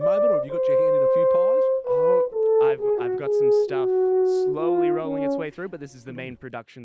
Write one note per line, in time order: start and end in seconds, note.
0.00 0.45 D5
0.48 1.84 C5
1.84 2.30 B4
2.32 2.77 A4
2.78 2.97 G#4
2.97 3.20 F#4
3.22 3.67 G#4
3.67 4.57 F#4
4.57 5.02 F4
5.02 5.47 C#4